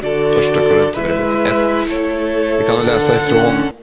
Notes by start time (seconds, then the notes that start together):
0.00 D3 F#4 A4 D5
0.93 G#3 E4 B4 E5
1.86 A3 A4 C#5
2.79 D3 D4 F#5
3.25 C#4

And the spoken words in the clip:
Första Korinthierbrevet 1. Vi kan läsa ifrån